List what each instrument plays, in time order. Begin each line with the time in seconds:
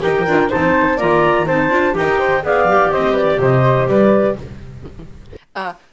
0.00 double bass D#4, clarinet G4 G5, flute A#4
0.27 double bass D4, clarinet F4
0.48 clarinet D#4 A5, flute C5
0.54 double bass C4
0.96 double bass A#3, clarinet F4 A#5, flute D5
1.46 double bass C4, clarinet D#4 A5, flute C5
1.70 double bass D4, clarinet F4
1.92 double bass D#4, clarinet G4 G5, flute A#4
2.18 flute C5
2.42 double bass B3, clarinet G#4 F5, flute D5
2.67 clarinet G4
2.91 double bass C4, flute C5, clarinet D#5
3.11 flute B4, clarinet D5
3.38 double bass C3, flute C5, clarinet D#5
3.87 double bass G3, flute B4, clarinet D5